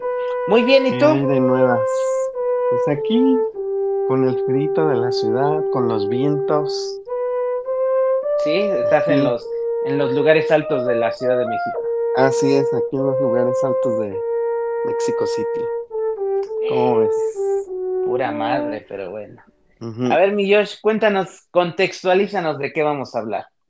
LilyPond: \new Staff \with { instrumentName = "horn" } { \time 4/4 \tempo 4 = 102 b'2 c''2 | b'4 a'4 g'2~ | g'1 | b'4 c''4 d''2 |
ais'2 dis''8 d''8 dis''8 f''8 | ais'2 c''2 | ais'2. a'8 g'8 | a'4. g'8 fis'4 d'4 | }